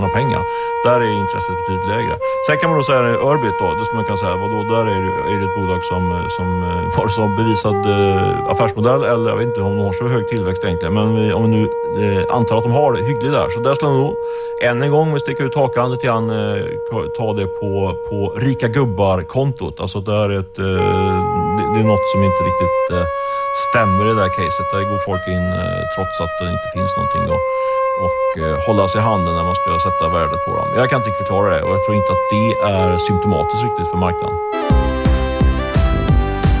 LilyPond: \new Staff \with { instrumentName = "saxophone" } { \time 4/4 \tempo 4 = 55 ais'2 c''4 ais'4~ | ais'2. g'4 | ais'1~ | ais'1~ |
ais'2. gis'4 | c''4 cis''2 dis''4~ | dis''8 cis''8 c''4 cis''2~ | cis''4 c''4 gis'2 | }